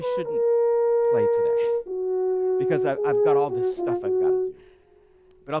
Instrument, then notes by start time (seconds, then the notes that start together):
horn
0.00 B4
0.24 A#4
1.86 F#4
2.94 G#4
3.48 F#4
3.77 F4
4.01 F#4